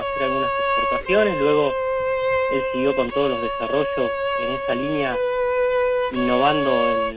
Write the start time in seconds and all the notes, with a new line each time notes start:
0.00 C#5
1.04 C5
3.09 C#5
5.10 B4
6.14 C#5